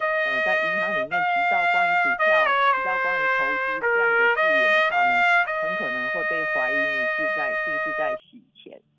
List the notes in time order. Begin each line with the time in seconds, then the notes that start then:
0.00 D#5
1.11 F5
2.18 D#5
2.46 C#5
2.72 C5
3.82 A#4
4.36 D#5
4.91 F5
5.46 D#5